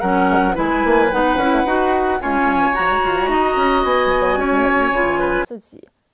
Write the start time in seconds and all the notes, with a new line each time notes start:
0.00 F#3 C#4 A#4 F#5
0.54 G#3 E4 B4 G#5
0.84 A#3
1.11 B3 D#4 F#5
1.35 C#4 E4
1.65 D#4 F#4
2.21 C#4 F4 C#5 G#5
2.73 F#4 A#5
3.04 F4
3.28 D#4 D#5
3.56 C#4
3.83 B3 G#5
4.37 C#4 C#5
4.91 C#3 F4
5.19 B4